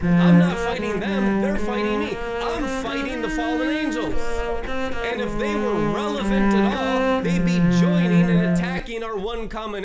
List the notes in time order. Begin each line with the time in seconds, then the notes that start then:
0.01 F3
0.50 A#3
0.76 G#3
1.03 G3
1.57 G#3
2.08 A#3
2.60 C4
2.86 C#4
3.09 D#4
4.11 A#3
4.66 C4
4.92 A#3
5.14 G#3
6.20 G3
6.73 C4
7.22 F3